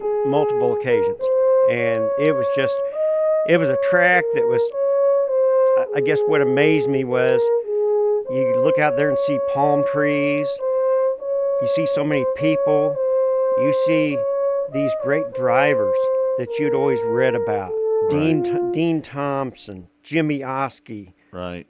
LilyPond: \new Staff \with { instrumentName = "horn" } { \time 4/4 \tempo 4 = 102 gis'4. ais'8 c''4 cis''4~ | cis''4 dis''4 cis''4 ais'4 | cis''4 c''4 gis'2 | ais'4 gis'4 c''4 cis''4~ |
cis''2 c''4 cis''4~ | cis''8 c''8 cis''4 c''2 | cis''4 dis''8 cis''8 c''2 | ais'2 a'4 f'4 | }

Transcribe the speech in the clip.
multiple occasions, and it was just, it was a track that was. I guess what amazed me was, you look out there and see palm trees, you see so many people, you see these great drivers that you'd always read about. Dean Dean Thompson, Jimmy Oskie, Right.